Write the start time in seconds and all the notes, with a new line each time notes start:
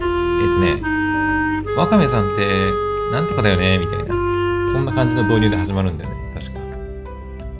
0.00 F4
0.81 D#4
1.64 G#4
4.07 F4
4.86 D#4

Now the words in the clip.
えっ、ー、とね、ワカメさんって、なんとかだよねみたいな。そんな感じの導入で始まるんだよね、確か。